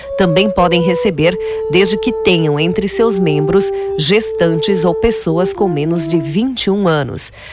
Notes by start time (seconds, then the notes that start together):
0.00 C#5
0.55 B4
1.16 A4
2.88 G4
4.09 A4
5.27 G4
5.54 F4
5.79 E4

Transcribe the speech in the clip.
também podem receber, desde que tenham entre seus membros gestantes ou pessoas com menos de 21 anos.